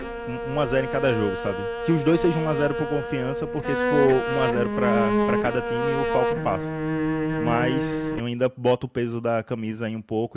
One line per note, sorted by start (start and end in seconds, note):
0.00 3.63 A#3
3.63 4.08 B3
4.11 4.53 A#3
4.53 5.44 G#3
5.47 6.36 A#3
6.36 8.17 D#3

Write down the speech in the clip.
1x0 em cada jogo, sabe? Que os dois sejam 1x0 por confiança, porque se for 1x0 para cada time, o Falcon passa mas eu ainda boto o peso da camisa aí um pouco.